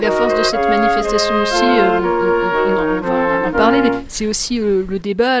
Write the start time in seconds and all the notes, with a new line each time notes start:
0.00 D#3 F#4 A#4 D#5
0.28 C5
0.51 C#3 G#4 C#5 F5
1.02 G#3 C5 D#5
1.50 A3 F4 F5
2.02 A#3 A#4 C#5
2.52 D#3 F#4
2.75 D#4
2.99 F3 C4 A4 C5
3.27 C#4
3.40 D#4
3.52 A#2 C#4 F4 A#4